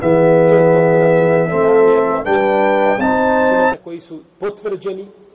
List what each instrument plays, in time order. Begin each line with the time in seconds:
0.00 tuba E3, trombone B3, horn G#4, trumpet E5
1.48 tuba A3, trombone C4, horn A4
2.23 tuba G3, trombone D4, horn B4, trumpet G5
2.98 tuba C4, trombone D#4, horn C5, trumpet A5